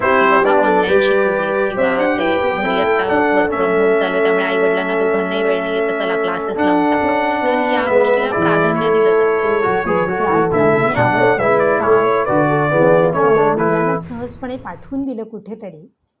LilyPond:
<<
  \new Staff \with { instrumentName = "trumpet" } { \time 4/4 \tempo 4 = 137 c''4 d''2. | e''8 fis''8 g''2 fis''4 | e''1~ | e''2. fis''4~ |
fis''2 e''4 d''4 | cis''1 | e''4 fis''4 e''8 d''8 cis''4 | d''2 cis''4 b'4 | }
  \new Staff \with { instrumentName = "horn" } { \time 4/4 g'4. a'8 b'2 | c''4 b'4 a'2~ | a'1~ | a'1~ |
a'4 b'2 gis'4 | a'2~ a'8 b'8 a'4~ | a'4 d''8 cis''8 b'4 a'8 cis''8 | b'8 a'8 gis'4 a'2 | }
  \new Staff \with { instrumentName = "trombone" } { \time 4/4 e'4 d'4 g'2~ | g'2 e'4 d'4 | cis'1~ | cis'2. d'4~ |
d'2 b4 e'4~ | e'2 fis'8 gis'8 fis'4 | e'4 d'4 e'2 | fis'4 b4 cis'8 d'8 e'4 | }
  \new Staff \with { instrumentName = "tuba" } { \time 4/4 c'4 b4 g2 | c'8 d'8 e'8 b8 c'8 a8 d'4 | a1~ | a2. d'4 |
cis'4 b4 gis4 e4 | a4. gis8 fis8 f8 fis8 e8 | d8 cis8 b,8 a8 gis4 a4 | d4 e4 a4 e4 | }
>>